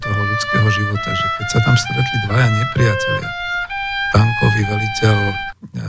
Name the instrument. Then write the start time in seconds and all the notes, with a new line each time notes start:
oboe
0.02 D5
0.93 E5
1.39 F5
1.84 G5
2.29 E5
2.77 C5
3.21 F5
3.69 G5
4.16 G#5
4.62 G5